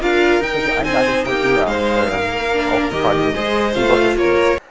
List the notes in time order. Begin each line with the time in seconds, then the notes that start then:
0.00 D4 F4 A#4 F5
0.40 D#4 G5
0.83 C4 C5 G#5
1.24 A#3 G4 G5
1.66 G#3 C5 F5
2.08 A#3 A#4
2.53 D4
2.90 D#3 G4 D#5
3.33 G#3 G#4 C5
3.74 A3 F4 F5
4.16 A#3 A#4 C#5